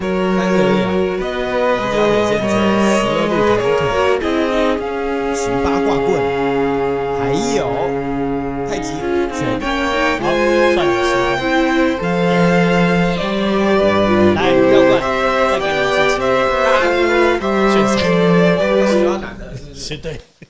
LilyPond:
<<
  \new Staff \with { instrumentName = "violin" } { \time 4/4 \tempo 4 = 100 cis''2 dis''2~ | dis''2 cis''4 dis''4 | f''1~ | f''1 |
g''4 gis''4 g''2 | f''2 d''2 | c''4 e''4 g''4 e''4 | f''4 e''4 d''2 | }
  \new Staff \with { instrumentName = "violin" } { \time 4/4 ais'2 b'2 | cis''4. b'8 ais'4 gis'4~ | gis'1~ | gis'1 |
cis''4 c''4 cis''4 c''4~ | c''2. b'4 | g'4 c''4 d''4 c''4~ | c''8 b'8 c''2 b'4 | }
  \new Staff \with { instrumentName = "viola" } { \time 4/4 fis'2. gis'4 | ais'4. gis'4 fis'8 e'8 dis'8 | cis'1~ | cis'2~ cis'8 dis'8 f'8 dis'8 |
cis'8 dis'8 f'2 e'4 | a'2 g'4. f'8 | e'4 g'2. | f'4 g'4 a'4 g'8 f'8 | }
  \new Staff \with { instrumentName = "cello" } { \time 4/4 fis2 b4 gis4 | g4 gis4 ais4 c'4 | cis'2 cis2~ | cis2. cis'8 c'8 |
ais4 gis4 ais4 c'4 | f2 g4 g,4 | c4 c'4 b4 c'8 b8 | a4 g4 f4 g4 | }
>>